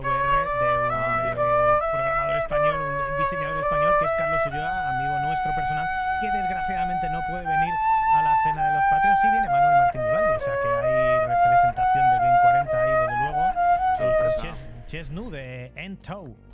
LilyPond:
\new Staff \with { instrumentName = "flute" } { \time 4/4 \tempo 4 = 133 cis''4 d''4 e''4 d''4 | e''4. d''8 cis''2 | d''4 e''4 fis''2~ | fis''1~ |
fis''8 g''8 a''2 g''4~ | g''4 f''4 dis''4 cis''4 | dis''4 f''4 fis''4 f''4 | dis''4 gis''8 fis''8 f''8 fis''8 dis''4 | }